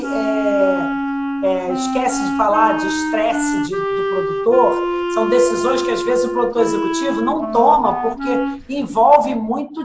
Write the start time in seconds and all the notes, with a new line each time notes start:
0.00 C#4
1.65 C4
2.05 C#4
2.50 D#4
3.28 D4
3.69 G4
4.48 F4
6.54 E4
7.37 A3
7.79 B3
8.15 C#4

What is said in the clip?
é, é, esquece de falar de estresse do produtor, são decisões que às vezes o produtor executivo não toma porque envolve muito